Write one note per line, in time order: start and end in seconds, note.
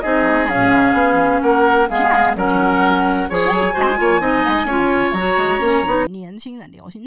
0.00 0.47 C4
0.00 0.48 D#4
0.00 1.42 G#4
0.00 0.47 D#5
0.47 0.93 C#4
0.47 1.88 C#4
0.47 1.41 F5
0.93 1.40 B3
1.41 1.89 A#3
1.41 1.89 A#4
1.41 1.87 F#5
1.88 2.35 G#3
1.88 2.36 B3
1.88 2.36 G#4
1.88 2.34 F5
2.35 3.28 F#3
2.35 3.29 C#4
2.35 3.29 A#4
2.35 3.29 F#5
3.29 3.50 F3
3.29 3.72 G#4
3.29 3.73 C#5
3.29 5.12 G#5
3.50 3.73 F#3
3.72 3.99 G#3
3.72 3.95 F#4
3.72 3.96 C5
3.96 4.20 A#3
3.96 4.19 F4
3.96 4.21 C#5
4.19 4.43 C4
4.19 4.66 D#4
4.19 4.67 D#5
4.47 4.63 G#3
4.63 5.10 C#4
4.63 5.15 F4
4.63 6.06 C#5
5.12 5.36 F#3
5.12 5.61 F#4
5.12 6.05 A#5
5.36 5.59 G#3
5.59 5.82 A#3
5.59 5.84 C#4
5.87 6.07 B3
5.87 6.07 D#4